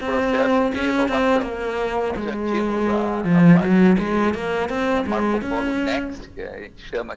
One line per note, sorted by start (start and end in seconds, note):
0.00 0.72 C4
0.74 1.08 C#4
1.08 1.42 C4
1.42 2.14 A#3
2.16 3.24 G#3
3.24 3.60 F3
3.60 3.96 F#3
3.98 4.34 G#3
4.34 4.69 A#3
4.69 5.05 C4
5.06 5.41 G#3
5.41 6.13 C#4